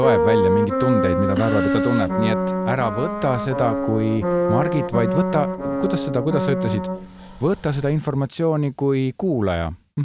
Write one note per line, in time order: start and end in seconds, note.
0.00 0.68 A#3
0.68 1.37 C4
1.38 2.08 C#4
2.08 2.77 F#3
2.78 3.48 G#3
3.49 4.18 C#3
4.20 4.90 F3
4.92 5.57 F#3
5.57 6.27 C#3
6.29 6.98 F#3